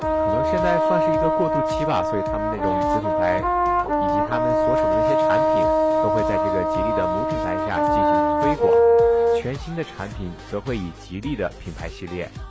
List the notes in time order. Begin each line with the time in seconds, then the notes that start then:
0.00 D#4
2.59 D4
3.02 D#4
3.42 F4
3.87 D4
4.29 D#4
7.72 D4
8.57 A#3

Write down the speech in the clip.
可能现在算是一个过渡期吧，所以他们那种子品牌以及他们所属的那些产品，都会在这个吉利的母品牌下进行推广。全新的产品则会以吉利的品牌系列